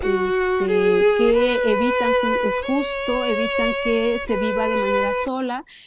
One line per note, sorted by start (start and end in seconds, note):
0.02 0.67 F#4
0.68 1.34 G#4
1.34 2.62 B4
2.62 4.27 C#5
4.28 5.27 B4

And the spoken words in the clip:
este, que evitan eh, justo, evitan que se viva de manera sola